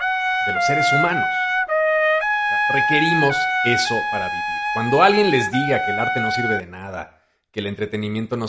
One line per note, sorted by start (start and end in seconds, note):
0.00 0.55 F#5
0.55 1.10 F5
1.10 1.65 F#5
1.68 2.20 D#5
2.20 3.30 G#5
3.30 3.85 F#5
3.85 5.50 G#5
5.52 6.60 F#5